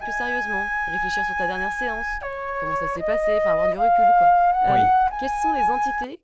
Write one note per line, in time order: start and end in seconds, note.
0.00 2.22 G#5
2.22 2.98 C#5
2.98 3.74 D#5
3.76 4.52 F5
4.52 5.09 F#5
5.10 6.04 G#5